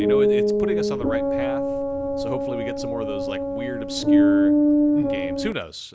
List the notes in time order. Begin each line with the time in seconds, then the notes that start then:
0.00 G#3
1.02 C#4
4.03 D4
5.01 C#4